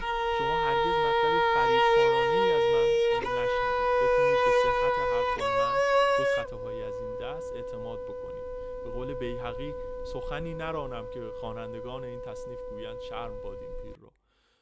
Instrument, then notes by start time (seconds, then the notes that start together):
violin
0.00 A#4
3.24 B4
5.39 C#5
6.44 B4